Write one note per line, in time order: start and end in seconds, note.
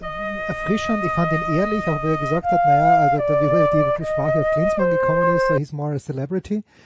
0.01 2.41 D#5
2.42 3.18 F5
3.18 3.98 D5
3.99 4.78 D#5
4.78 5.58 C5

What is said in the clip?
erfrischend. Ich fand ihn ehrlich, auch wie er gesagt hat, naja, also da, wie die Sprache auf Klinsmann gekommen ist, so he's more a celebrity,